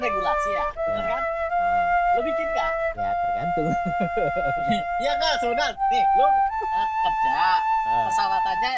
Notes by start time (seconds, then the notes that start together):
0.00 D5
0.75 E5
1.49 F5
2.19 E5
2.96 F5
5.74 G5
6.48 A5